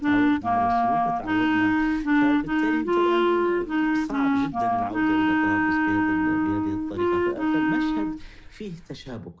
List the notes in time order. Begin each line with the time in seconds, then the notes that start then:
0.00 D4
0.41 A#3
1.23 D#4
2.02 D4
2.44 D#4
2.84 F4
3.65 D#4
4.09 C#4
4.51 A#3
4.90 D#4
6.94 F4
7.35 D#4